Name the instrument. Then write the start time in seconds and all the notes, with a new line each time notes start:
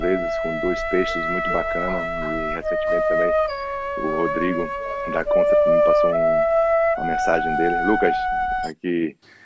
flute
0.00 E5
2.61 D#5
3.48 C#5
5.25 D5
6.12 E5
6.95 F#5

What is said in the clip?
vezes, com dois textos muito bacanas. E recentemente também o Rodrigo da Consta me passou um, uma mensagem dele. Lucas, aqui